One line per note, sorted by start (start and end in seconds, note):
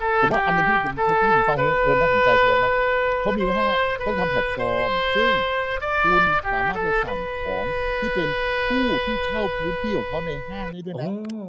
0.00 0.31 A4
0.31 0.92 G4
0.97 1.57 A4
1.57 3.38 B4
3.38 3.99 C5
3.99 4.58 B4
4.58 5.80 C5
5.80 6.41 D5
6.43 6.73 G4
6.74 7.05 A4
7.07 10.73 B4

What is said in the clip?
ผมว่าอันหนึงที่ผมเมื่อกี้ผมฟังเออน่าสนใจคืออะไรไหมเขามีไว้ให้ว่าเขาจะทำแพลตฟอร์ม ซึ่งคุณสามารถจะสั่งของที่เป็นผู้ที่เช่าพื้นที่ของเขาในห้างได้ด้วยโอ้นะ